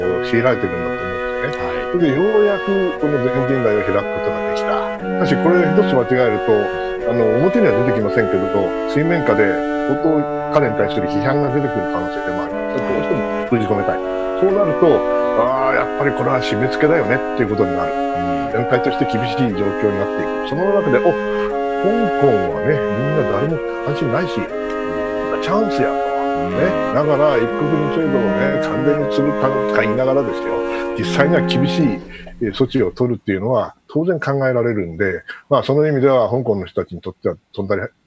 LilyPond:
<<
  \new Staff \with { instrumentName = "flute" } { \time 4/4 \tempo 4 = 60 dis''2 cis''4 dis''4 | e''4 fis''2 d''4 | e''4 fis''2.~ | fis''8 e''4 fis''8 e''8 d''4 fis''8~ |
fis''4. f''4 fis''4 gis''8~ | gis''4. f''4 dis''4 cis''8~ | cis''8 dis''4 f''4 dis''8 cis''4 | dis''4 c''4 ais'4 gis'4 | }
  \new Staff \with { instrumentName = "clarinet" } { \time 4/4 b'2 cis''4 b'4~ | b'4 ais'4 cis''4 b'4 | a'1~ | a'8 b'4 fis'2 gis'8~ |
gis'2~ gis'8 ais'4 gis'8~ | gis'8 c''4 cis''4 c''4 ais'8~ | ais'8 gis'2~ gis'8 ais'4~ | ais'4 gis'4 f'2 | }
  \new Staff \with { instrumentName = "horn" } { \time 4/4 fis'1 | gis'4 cis'4 fis'4. g'8 | fis'8 e'8 d'2.~ | d'4. cis'4 d'4 dis'8~ |
dis'4. cis'2 dis'8~ | dis'8 gis'2~ gis'8 fis'8 f'8~ | f'8 dis'4 cis'4 dis'8 f'4 | dis'2 cis'4 c'4 | }
  \new Staff \with { instrumentName = "cello" } { \time 4/4 b,4 b4 ais4 b8 ais8 | gis4 fis4 ais4 b4 | cis'4 d'4 d4. d'8~ | d'8 gis4 ais4 b4 c'8~ |
c'4. cis'4 ais4 c'8~ | c'8 gis4 cis'4 gis4 ais8~ | ais8 c'4 cis'4 c'8 ais8 gis8 | g8 dis8 gis4 ais4 f4 | }
>>